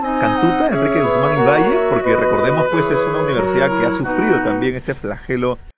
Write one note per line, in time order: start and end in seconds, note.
0.00 0.67 C4
0.00 0.67 D#4
0.00 0.70 D#5
0.00 0.35 G#5
0.35 0.69 F#5
0.67 1.00 C#4
0.67 1.34 G#4
0.67 2.03 C#5
0.67 1.36 E5
1.02 1.34 B3
1.34 2.01 A#3
1.34 2.69 F#4
1.34 1.69 F#5
1.70 2.01 E5
2.01 2.68 B3
2.01 3.37 B4
2.01 2.68 D#5
2.69 3.35 E3
2.69 3.34 G#4
2.69 4.04 C#5
3.34 4.01 F#3
3.34 3.66 F#4
3.34 4.02 A#4
3.66 4.00 E4
4.02 4.69 B2
4.02 4.70 D#4
4.02 4.69 F#4
4.02 4.70 B4